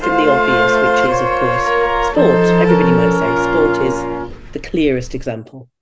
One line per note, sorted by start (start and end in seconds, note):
0.00 1.06 A3
0.00 2.14 F4
0.00 1.61 C5
0.00 1.08 F5
1.06 2.13 A#3
1.06 2.16 C#5
1.64 2.14 A#4
2.14 3.21 F3
2.14 2.68 D#4
2.14 3.21 A4
2.14 2.67 C5
2.67 4.29 C#4
2.67 4.27 A#4
3.21 4.29 A#2
3.21 4.29 F4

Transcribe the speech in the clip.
from the obvious, which is, of course, Sport, everybody might say, sport is the clearest example.